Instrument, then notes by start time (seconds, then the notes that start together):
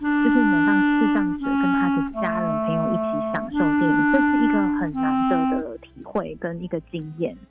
clarinet
0.00 D4
1.39 C#4
2.13 A3
3.50 D4
4.91 C4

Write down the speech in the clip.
就是能让视障者跟他的家人朋友一起享受电影，这是一个很难得的体会跟一个经验。